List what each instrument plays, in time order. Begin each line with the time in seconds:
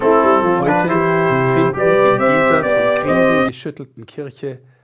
0.00 tuba A3, trombone C4, horn E4, trumpet A4
0.23 tuba G3
0.42 tuba F3, horn F4
0.66 trombone D4, trumpet B4
0.86 tuba E3, trombone E4, horn G4, trumpet C5
1.29 tuba C3
1.73 tuba G3, trombone G4, horn B4, trumpet D5
2.17 tuba C4, horn C5, trumpet E5
2.61 tuba B3, trumpet D5, horn D5
3.04 tuba C4, horn C5, trumpet D#5